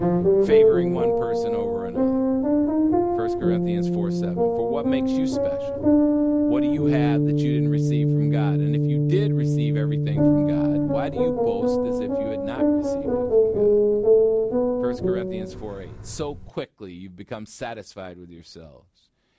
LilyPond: \new Staff \with { instrumentName = "tuba" } { \time 4/4 \tempo 4 = 124 f8 g8 a8 f8 ais2 | c'4 d'8 dis'8 f'4 f4~ | f4 ais4 c'4 cis'4 | d'2 d2~ |
d1~ | d4 d'4. cis'8 b8 ais8 | b4 cis'4 d'8 cis'8 b8 a8 | gis4 a4 b4 fis4 | }